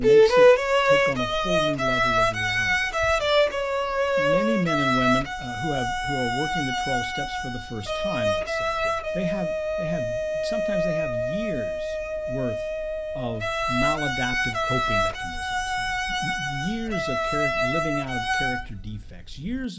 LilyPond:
\new Staff \with { instrumentName = "violin" } { \time 4/4 \tempo 4 = 103 a'8 b'8 cis''4 dis''4 e''4 | fis''4 e''8 d''8 cis''2 | e''4 fis''2.~ | fis''4. dis''4 e''4 dis''8~ |
dis''1~ | dis''2. e''4 | fis''4 e''4 fis''2~ | fis''4 e''2 fis''4 | }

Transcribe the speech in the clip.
makes it take on a whole new level of reality many men and women uh, who have who are working the 12 steps for the first time let's say yeah. they have they have sometimes they have years worth of maladaptive coping mechanisms mm. years of character living out of character defects years